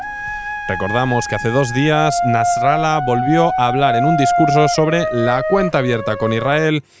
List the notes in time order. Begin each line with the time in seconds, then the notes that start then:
0.00 G#5
1.91 F5
2.87 F#5
3.81 F5
4.74 D#5
5.72 C#5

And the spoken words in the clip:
Recordamos que hace dos días Nasrallah volvió a hablar en un discurso sobre la cuenta abierta con Israel